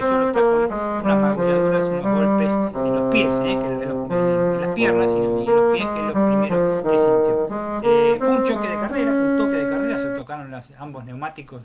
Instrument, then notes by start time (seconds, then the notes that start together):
bassoon
0.00 C4
0.33 A#3
0.69 G#3
1.02 G3
1.36 F3
2.02 G3
2.73 C3
4.08 F3
4.78 A#2
5.45 A#3
5.78 G#3
6.13 G3
6.48 F3
6.82 D#3
7.48 G#3
7.82 A#3
8.19 C4
8.53 G#3
8.88 C#4